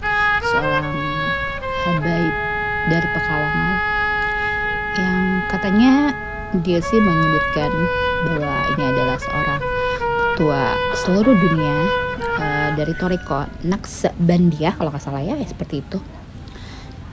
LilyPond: \new Staff \with { instrumentName = "oboe" } { \time 4/4 \tempo 4 = 150 gis'4 ais'8 c''8 cis''2 | c''4 gis'2.~ | gis'1~ | gis'1~ |
gis'4 cis''2 b'4~ | b'4 cis''4 b'4 cis''4 | b'4 ais'4 b'2 | cis''4 b'4. ais'8 gis'4 | }